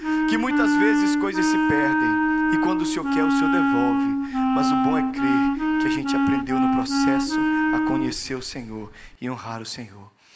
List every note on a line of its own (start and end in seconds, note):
0.00 0.43 D#4
0.47 1.30 D4
1.30 3.00 D#4
3.00 4.29 C#4
4.30 5.13 C4
5.13 5.56 C#4
5.56 5.99 D#4
6.01 6.44 C#4
6.45 6.86 C4
6.86 7.26 C#4
7.26 8.12 D#4